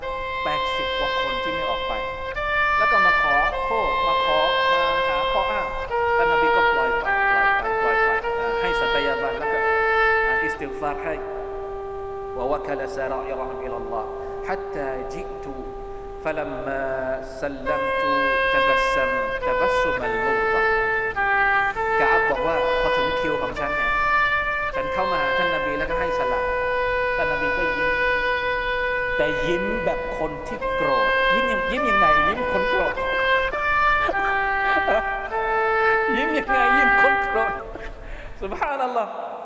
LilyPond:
\new Staff \with { instrumentName = "oboe" } { \time 4/4 \tempo 4 = 51 c''2 d''4 c''4~ | c''4 ais'4 g'8 a'8 ais'4 | a'4 g'2.~ | g'2. c''4~ |
c''8 b'8 a'4 g'8 a'8 b'4 | d''4 c''4 b'2~ | b'2 c''4 d''8 b'8 | c''8 d''8 g'4 a'4 g'4 | }